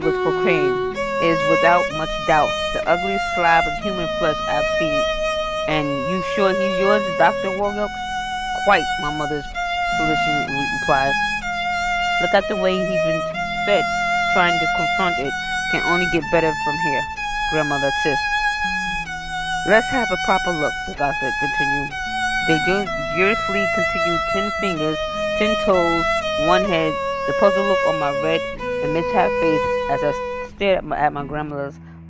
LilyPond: \new Staff \with { instrumentName = "violin" } { \time 4/4 \tempo 4 = 63 fis'4 cis''4 dis''4 f''4 | dis''2 cis''2 | fis''2 f''4 gis''4 | f''4 dis''4 f''2 |
fis''4 a''4 gis''2 | fis''2 gis''4 fis''4 | e''2 dis''4 e''8 dis''8 | cis''2 b'2 | }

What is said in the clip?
was proclaimed is without much doubt the ugliest slab of human flesh I've seen. And you sure he's yours, Dr. Wilcox? Quite, my mother's physician replied. Look at the way he's been said. Trying to confront it can only get better from here, grandmother insisted. Let's have a proper look, the doctor continued. They joyously continued ten fingers, ten toes, one head, the puzzled look on my red and mishap face as I stared at my, at my grandmother's